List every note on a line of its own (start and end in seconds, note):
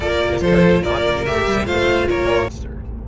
0.00 0.40 A#3
0.00 1.25 F4
0.00 0.40 A#4
0.00 0.40 D5
0.40 0.82 F3
0.40 0.81 A4
0.40 0.83 C5
0.81 1.26 A#3
0.81 1.65 A#4
0.81 1.24 D5
1.25 1.46 A3
1.25 1.65 G4
1.25 1.66 E5
1.46 1.66 G3
1.65 2.08 A3
1.65 2.48 F4
1.65 2.07 C5
1.65 2.08 F5
2.08 2.48 A#3
2.08 2.48 A#4
2.08 2.48 C#5